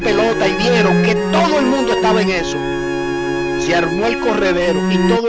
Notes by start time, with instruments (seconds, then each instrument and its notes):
0.00 cello C#3, viola F4, violin C#5 G#5
0.27 cello D#3, viola F#4
0.59 cello F3, viola G#4
1.15 cello F#3, violin A#5
1.43 cello G#3, viola F#4
1.60 viola F4
1.75 cello A#3, viola F#4
2.01 cello F#3
2.29 cello C#3, viola F4, violin G#5
4.04 cello C#4
4.60 cello F#3, viola F#4, violin A#5
4.92 viola F4